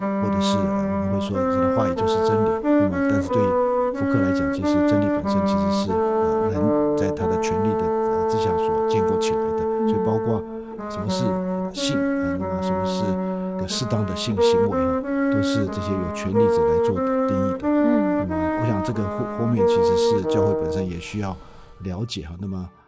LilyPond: \new Staff \with { instrumentName = "bassoon" } { \time 4/4 \tempo 4 = 92 g2 c'4 a4 | d'8 cis'8 b4 cis'4 d'4 | g4 a4 d4 a4~ | a1~ |
a8 gis8 fis4 cis'4 fis4~ | fis4 gis4 ais8 c'8 cis'4 | gis4 ais4 c'4 d'4 | dis'4 gis4 ais4 dis4 | }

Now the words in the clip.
或者是呃我们会说人的话语就是真理。那么但是对福克来讲，其实真理本身其实是呃，人在他的权利的呃之下所建构起来的。所以包括什么是性啊，那么什么是个适当的性行为哈。都是这些有权利者来做定义的，嗯，那么我想这个后后面其实是教会本身也需要了解哈，那么